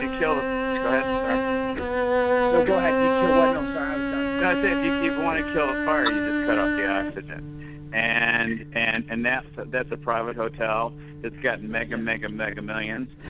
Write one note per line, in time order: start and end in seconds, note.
0.00 1.76 C4
1.78 2.66 B3
2.69 3.55 C4
3.55 5.32 C#4
5.35 7.09 D4
7.09 13.27 D3